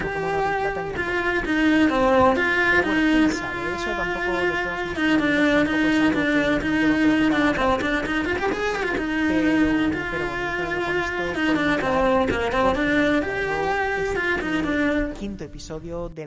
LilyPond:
\new Staff \with { instrumentName = "cello" } { \time 4/4 \tempo 4 = 127 g'2 f'4 dis'4 | c'4 f'4 dis'4 f'4~ | f'2~ f'8 dis'8 d'4 | dis'4 d'4 dis'4. d'8 |
c'8 d'8 dis'8 f'16 g'16 gis'8 g'16 f'16 dis'4~ | dis'4 f'2. | dis'8 d'8 c'4 ais8 c'8 d'4 | g'2 f'8 dis'8 d'4 | }